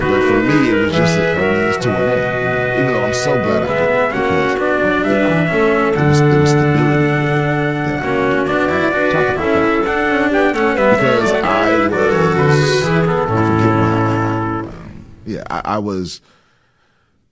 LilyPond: <<
  \new Staff \with { instrumentName = "trumpet" } { \time 4/4 \tempo 4 = 131 b'2 e''2 | dis''1 | e''4 fis''4 d''4 e''4~ | e''4 fis''2.~ |
fis''2~ fis''8 d''4.~ | d''8 e''4 fis''4 g''8 fis''8 e''8~ | e''8 d''16 fis''16 e''4 d''8 cis''8 b'4~ | b'8 a'2.~ a'8 | }
  \new Staff \with { instrumentName = "clarinet" } { \time 4/4 fis'4 gis'8 ais'8 b'4 ais'4 | b'1~ | b'4 fis'2 b'4 | a'1~ |
a'4. fis'2 b'8~ | b'8 a'2 g'8 a'8 b'8 | cis''8 d''8 cis''8 b'8 a'4. gis'16 fis'16 | gis'4 e'2. | }
  \new Staff \with { instrumentName = "cello" } { \time 4/4 dis'2 gis'4 fis'4~ | fis'1 | b4 cis'4 d'2 | cis'4 d'2.~ |
d'4. cis'4 d'8 e'8 fis'8~ | fis'8 e'4 d'4. cis'8 b8 | a4 e'4 fis'2 | e'8 b8 cis'2. | }
  \new Staff \with { instrumentName = "double bass" } { \time 4/4 b8 ais8 gis4 e4 fis4 | b,2. b8 a8 | gis4 ais4 b8 fis8 g8 e8 | a4 d2.~ |
d4. ais4 b4 d'8 | b8 cis'4 d'8 cis'8 b8 a8 g8 | a8 fis8 gis4 fis8 e8 d4 | e4 a,2. | }
>>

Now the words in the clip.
But for me, it was just a, a means to an end, you know, even though I'm so glad I did it because it, it was, there was stability there that I did never had Talk about that. because I was, I forget why. I, um, yeah, I, I was